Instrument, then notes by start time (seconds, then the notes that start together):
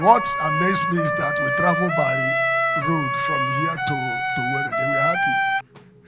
trumpet
0.00 C#5
0.96 D5
1.88 E5
2.81 C#5
3.76 F#5
4.71 E5
5.13 G5